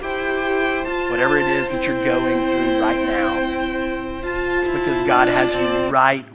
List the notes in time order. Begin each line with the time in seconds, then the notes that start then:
0.00 E4 G4 C5 G5
0.84 F4 A5
1.69 C4 E4 G5
4.22 F4 A5
4.65 E4
5.07 D4 D5
5.52 C4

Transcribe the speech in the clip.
Whatever it is that you're going through right now, it's because God has you right